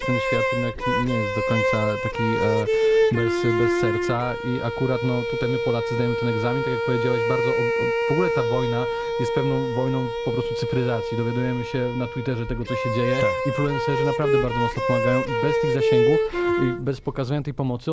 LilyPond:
\new Staff \with { instrumentName = "violin" } { \time 4/4 \tempo 4 = 114 c''4. b'8 c''2 | ais'4 a'4 f'2 | ais'1~ | ais'1~ |
ais'1~ | ais'1 | c''2 ais'4 gis'8 ais'8 | c''4 ais'4 a'4 f'4 | }